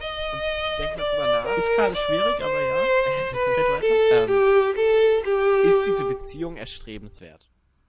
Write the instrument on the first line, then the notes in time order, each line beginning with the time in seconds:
violin
0.00 D#5
0.98 D5
1.45 A#4
1.93 D5
2.39 C5
3.33 B4
3.81 A4
4.27 G4
4.75 A4
5.24 G4